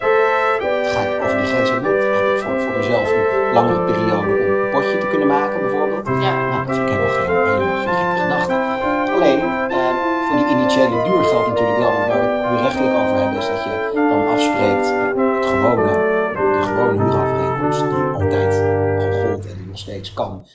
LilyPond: <<
  \new Staff \with { instrumentName = "trumpet" } { \time 4/4 \tempo 4 = 99 e''4 g''4 e''4 d''4 | e''2 d''2~ | d''2 c''4 e''4 | f''8 g''8 a''4 g''2 |
a''2 b''16 c'''8. ais''8 a''8 | g''2. f''4~ | f''4 e''4 d''4 c''8 ais'8 | a'2 g'2 | }
  \new Staff \with { instrumentName = "horn" } { \time 4/4 c''4 d''4. c''8 b'4 | c''2. b'4~ | b'2 g'4 c''4~ | c''1~ |
c''4 d''4 dis''4 d''4~ | d''4 c''4 ais'8 a'4. | g'2 a'4 g'4~ | g'4 fis'4 d'2 | }
  \new Staff \with { instrumentName = "trombone" } { \time 4/4 a'4 g'2.~ | g'4 a'2 g'4~ | g'2 e'4 g'4 | c'4 f'8 d'8 e'8 f'8 g'8 e'8 |
f'1 | g'8 f'8 dis'4 e'4 d'4~ | d'4 c'4 a4 d'4 | dis'4 d'8 c'8 ais2 | }
  \new Staff \with { instrumentName = "tuba" } { \time 4/4 a4 b4 c'4 g4 | c'8 b8 a8 g8 f4 g4~ | g2 c4 c'8 ais8 | a8 g8 f4 c'8 d'8 e'8 c'8 |
f'8 e'8 d'8 c'8 ais8 a8 ais4 | b4 c'4 cis'4 d'4 | b4 c'4 fis4 g4 | c4 d4 g,2 | }
>>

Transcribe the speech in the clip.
ga ik over die grens en net. Heb ik voor, voor mezelf een langere periode om een potje te kunnen maken, bijvoorbeeld. Ja. Nou, dat vind ik helemaal geen, helemaal geen gekke gedachte. Alleen, eh, voor die initiële duur geldt natuurlijk wel, want waar we het huurrechtelijk over hebben, is dat je dan afspreekt hè, het gewone, de gewone huurovereenkomst die altijd al gold en die nog steeds kan,